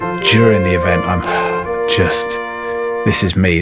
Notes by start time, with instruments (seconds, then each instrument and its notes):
0.00 tuba F3, trombone F4, horn A4, trumpet C5
0.19 tuba G3, horn A#4
0.39 tuba A3, horn C5
0.61 tuba F3
0.81 tuba A#3, trumpet D5
1.01 horn A#4
1.22 tuba F3, horn A4, trumpet C5
1.65 tuba A#3, horn A#4, trumpet D5